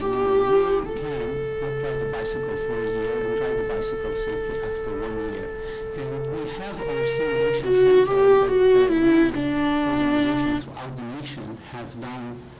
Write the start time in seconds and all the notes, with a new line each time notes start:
0.00 G4
0.85 A4
6.78 A#4
7.64 F#4
8.06 G4
8.47 F#4
8.89 E4
9.35 D4